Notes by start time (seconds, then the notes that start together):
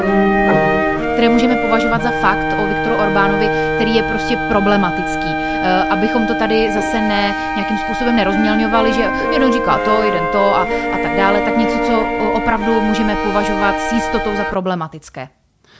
0.00 G3 D#4 G4 D#5
0.52 D#3
0.96 A#3 A#4 F5
1.46 D4
1.93 D#3 D#4
1.99 G5
6.81 D#4
8.26 D4
8.72 C4 C5
9.23 A#3
9.69 G#3 F5
10.65 A#3 D4 A#4
12.58 D#4 G5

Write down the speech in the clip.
mm, které můžeme považovat za fakt o Viktoru Orbánovi, který je prostě problematický. Eh, abychom to tady zase ne nějakým způsobem nerozmělňovali, že jeden říká to, jeden to a, a tak dále, tak něco, co opravdu můžeme považovat s jistotou za problematické.